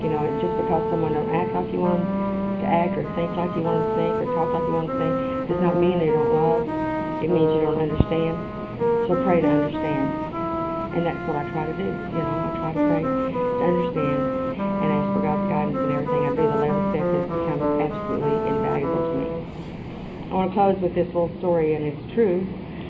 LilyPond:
\new Staff \with { instrumentName = "bassoon" } { \time 4/4 \tempo 4 = 99 a2. g4~ | g4 gis4 a4 b4 | c'4 f4 ais4 dis'4 | dis4 gis4. ais8 c'8 d'8 |
dis'4 e'4 f'2 | e'4 d'8 c'8 b4 c'4 | g2 c'8 b8 a8 g8 | f8 e8 d8 gis8 a4 e4 | }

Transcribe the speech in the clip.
You know, just because someone don't act like you want them to act, or think like you want to think, or talk like you want to think, does not mean they don't love. It means you don't understand. So pray to understand. And that's what I try to do. You know, I try to pray to understand and ask for God's guidance in everything I do. The 11th step has become absolutely invaluable to me. I want to close with this little story, and it's true.